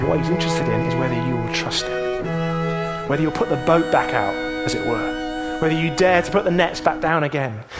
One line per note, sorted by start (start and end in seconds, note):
0.00 1.76 E3
0.00 1.76 E4
0.00 1.78 G#4
0.00 1.75 B4
1.76 2.21 B3
1.76 2.21 F#4
1.76 7.09 B4
1.76 2.22 D#5
2.22 3.10 E3
2.22 3.14 G#4
2.22 3.10 E5
3.10 7.09 B3
3.10 7.09 D#4
3.10 7.09 F#5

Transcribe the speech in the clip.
What he's interested in is whether you will trust him, whether you'll put the boat back out, as it were, whether you dare to put the nets back down again,